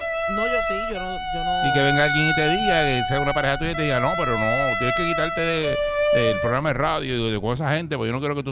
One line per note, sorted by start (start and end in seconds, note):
0.00 0.93 E5
0.93 3.72 F#5
3.72 5.60 E5
5.62 6.56 D5